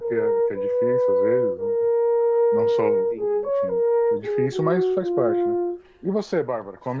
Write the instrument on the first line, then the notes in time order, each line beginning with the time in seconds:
horn
0.00 A#4
0.53 B4
1.58 A#4
3.17 G#4
3.43 C#5
3.68 A#4
4.23 G#4
4.51 F#4
5.00 F4